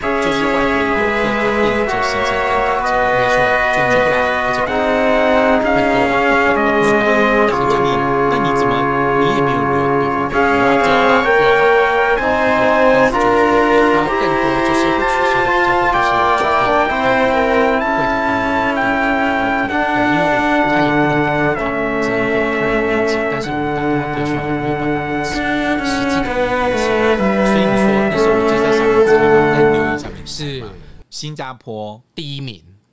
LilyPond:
<<
  \new Staff \with { instrumentName = "trumpet" } { \time 4/4 \tempo 4 = 64 e''2. dis''4~ | dis''4 fis''4 f''4 dis''4 | cis''2. f''4 | g''4 gis''4 ais''2 |
a''4 g''2 a''4 | g''4 fis''2 e''4~ | e''4 fis''2.~ | fis''4 e''2 fis''4 | }
  \new Staff \with { instrumentName = "viola" } { \time 4/4 cis''4 b'4 cis''4 b'4~ | b'4 gis'2.~ | gis'2. cis''4~ | cis''4 c''4 ais'4 c''4~ |
c''4 d''4 c''8 ais'8 a'4~ | a'1~ | a'1 | b'2 a'2 | }
  \new Staff \with { instrumentName = "trombone" } { \time 4/4 gis'2 fis'2~ | fis'4 dis'4. cis'4 c'8 | f'2. gis'4 | ais'4 dis'4 f'4 g'4~ |
g'8 f'4 e'16 d'16 e'2~ | e'4 d'2 cis'4~ | cis'4 d'2.~ | d'2 cis'4 a4 | }
  \new Staff \with { instrumentName = "cello" } { \time 4/4 cis'4 gis4 ais4 b4~ | b4 c'4 cis'4 gis4 | cis2. cis'8 c'8 | ais4 c'4 d'4 e'4 |
f'4 ais4 c'4 cis'4~ | cis'4 d'4 d4 a4~ | a4 d2 d'8 cis'8 | b8 a8 g4 a4 d4 | }
>>